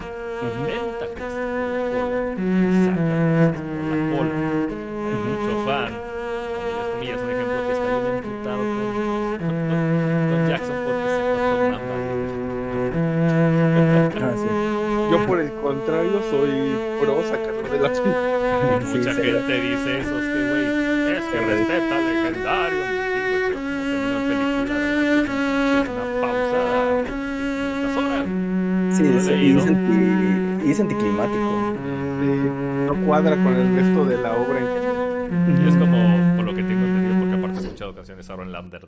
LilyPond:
\new Staff \with { instrumentName = "cello" } { \time 4/4 \tempo 4 = 51 ais4 b4 fis8 e8 dis4 | gis4 ais4 b4 gis4 | e4 b4 b,4 e4 | gis4 a2 b4 |
cis'4 d'4 e'4 fis'4 | cis'4 d'8 cis'8 b4 cis'4 | fis2 gis4 cis4 | fis4 b4 f4 fis4 | }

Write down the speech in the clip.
se uh -huh. inventa cosas por la cola y saca cosas por la cola. Hay uh -huh. mucho fan comillas, comillas, un ejemplo que está bien emputado con, con, con Jackson porque sacó a Tom Bombadil de la primera película. Ah, sí. Yo, por el contrario, soy pro sacarlo de la película. Y mucha gente dice eso, es que, güey, es que respeta al legendario. Sí, sí, güey, pero como término de película, la verdad es que es un pinche, es una pausa de 500 horas, güey. Sí, y, es y, es anticlimático. Sí, no cuadra con el resto de la obra en general. Es como, por lo que tengo entendido, porque aparte he escuchado canciones de Aaron Lander